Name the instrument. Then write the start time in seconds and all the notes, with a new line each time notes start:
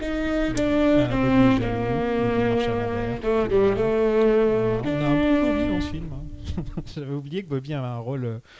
viola
0.00 D#4
0.55 D4
1.09 C4
1.60 A#3
3.22 A3
3.50 G3
3.75 A3
4.84 D4